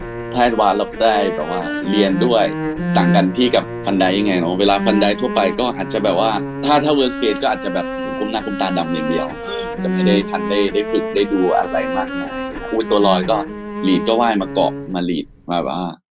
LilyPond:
\new Staff \with { instrumentName = "cello" } { \time 4/4 \tempo 4 = 129 ais,4 ais4 a4 ais8 d'8 | g8 f8 dis4 f4 ais,4~ | ais,2 g4 gis4 | cis2. cis'4 |
c'2 cis'4 c'4 | ais4 fis4 gis4 a4 | ais4 c'4 cis'8 c'8 ais8 gis8 | fis8 dis8 gis2 cis4 | }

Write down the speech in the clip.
ถ้าแอดวานเราก็ได้แบบว่าเรียนด้วยต่างกันที่กับฟันไดยังไงเนาะเวลาฟันไดทั่วไปก็อาจจะแบบว่า ถ้าถ้า worst case ก็อาจจะแบบโอ้โหก้มหน้าก้มตาดำอย่างเดียวอืมจะไม่ได้ทันได้ได้ฝึกได้ดูอะไรมากมายอย่างเงี้ยอุ้ยตัวลอยก็ lead ก็ว่ายมาเกาะมา lead มาแบบว่า